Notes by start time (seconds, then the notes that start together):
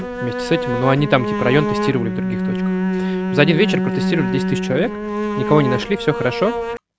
0.00 B3
0.97 G#3
1.92 F#3
4.85 G#3
5.82 A#3